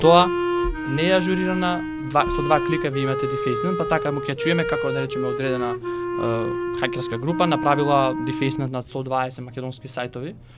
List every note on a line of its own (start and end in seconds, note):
0.01 0.71 F4
0.71 2.16 D#4
2.17 2.89 F4
2.89 4.34 G#4
4.36 5.07 A#4
5.07 5.41 G#4
5.41 5.77 F#4
5.81 7.25 F4
7.25 8.68 D#4